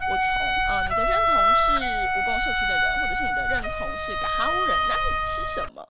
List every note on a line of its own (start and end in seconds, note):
0.00 0.90 F#5
0.90 1.80 E5
1.80 3.62 F#5
3.62 5.67 D#5